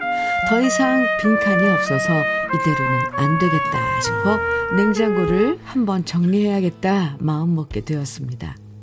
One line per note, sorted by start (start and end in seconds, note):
0.00 0.62 F5
0.62 1.24 D#5
1.24 1.86 D5
1.86 2.47 D#5
2.49 3.10 C5
3.12 3.73 C#5
3.73 4.04 C5
4.04 4.95 A#4
4.95 5.57 G#4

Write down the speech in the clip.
더 이상 빈칸이 없어서 이대로는 안 되겠다 싶어 냉장고를 한번 정리해야겠다 마음 먹게 되었습니다.